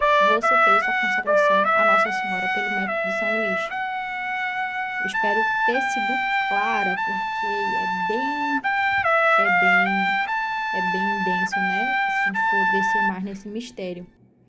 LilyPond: \new Staff \with { instrumentName = "trumpet" } { \time 4/4 \tempo 4 = 146 d''4 e''4 fis''4 d''4 | e''4 fis''2 e''4~ | e''4 fis''2.~ | fis''8 a''4. g''2~ |
g''4 a''2.~ | a''4 g''4 e''4 f''4 | g''4 a''2. | g''2 a''2 | }